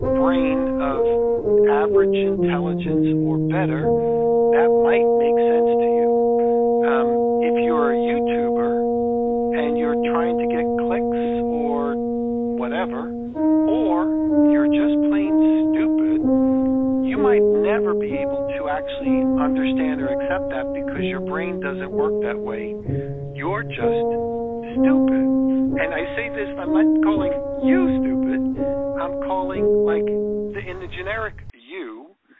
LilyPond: \new Staff \with { instrumentName = "tuba" } { \time 4/4 \tempo 4 = 63 c'4 ais8 gis8 g8 f8 dis4 | ais1~ | ais1~ | ais2 dis'4 d'4 |
dis'4 c'4 gis4 cis'4 | c'4 cis'4 fis4 gis4 | cis4 ais4 c'4 cis'4 | dis'8 cis'8 c'4 cis'4 gis4 | }